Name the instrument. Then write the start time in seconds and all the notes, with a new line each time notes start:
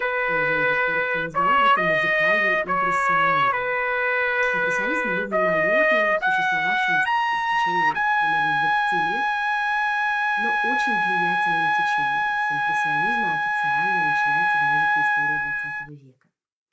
trumpet
0.00 B4
1.34 C#5
1.76 D#5
2.67 C#5
3.52 B4
5.31 D#5
6.21 F#5
7.05 A#5
7.94 G#5